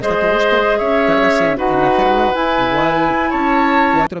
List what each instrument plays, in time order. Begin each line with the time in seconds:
0.00 bassoon G#3, clarinet G#4, oboe C5, flute D#5
0.78 bassoon C#4, oboe C#5, flute E5
1.56 bassoon D#4, clarinet F#4, oboe B4, flute F#5
2.33 clarinet E4, bassoon E4, flute G#5
3.30 bassoon C#4, oboe C#5, flute A5